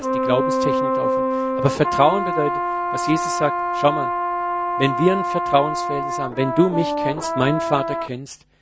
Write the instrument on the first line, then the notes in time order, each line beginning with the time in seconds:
trombone
0.00 C4
1.83 F4
6.32 E4
6.71 D4
7.20 E4